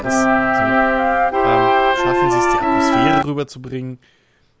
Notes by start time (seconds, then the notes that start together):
0.00 C3 C4 G4 E5
0.67 C4
0.97 F5
1.31 E4 G4 C5 G5
1.94 F4 A5
2.29 D5
2.59 C#4 E4 E5
2.91 G5